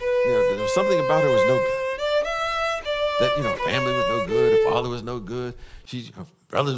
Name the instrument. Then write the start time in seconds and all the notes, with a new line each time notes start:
violin
0.00 B4
0.57 C5
1.98 D5
2.24 E5
2.84 D5
3.41 C#5
3.58 B4
3.70 C#5
4.28 A4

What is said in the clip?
you know, there was something about her was no good. That you know, family was no good, her father was no good, she her brothers